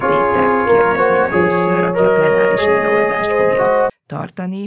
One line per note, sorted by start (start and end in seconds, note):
0.00 0.34 C#4
0.00 0.97 F4
0.00 0.67 G#4
0.00 1.93 C#5
0.34 0.66 C4
0.66 1.31 A#3
0.66 0.96 A#4
0.96 1.30 F#4
0.96 1.29 C5
1.31 1.97 F3
1.31 1.94 G#4
1.31 3.26 C#5
1.94 2.60 F#3
1.94 2.57 A#4
1.94 3.90 D#5
2.57 3.90 G#3
2.57 3.55 G#4
3.28 3.90 C5
3.58 3.90 F#4